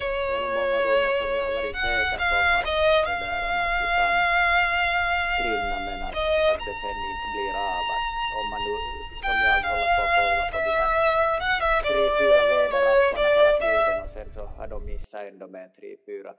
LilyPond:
\new Staff \with { instrumentName = "violin" } { \time 4/4 \tempo 4 = 137 cis''1 | fis''4 f''4 dis''4 f''4~ | f''1~ | f''2 dis''4 ais''4~ |
ais''1~ | ais''4 g''4 f''2 | e''2 fis''8 e''8 d''4~ | d''4 cis''4 d''4 e''4 | }